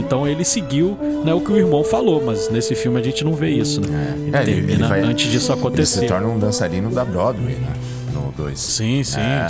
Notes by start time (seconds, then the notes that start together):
0.00 C#4
0.98 D4
1.48 A3
3.46 D3
4.92 D4
5.40 B3
5.92 A#3
6.38 B3
6.89 F#3
7.38 B2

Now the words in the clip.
Então ele seguiu né, o que o irmão falou, mas nesse filme a gente não vê isso, né? É. Ele É, ele- termina ele vai- antes disso Ele acontecer. se torna um dançarino da Broadway, né? No 2. Sim, sim, É.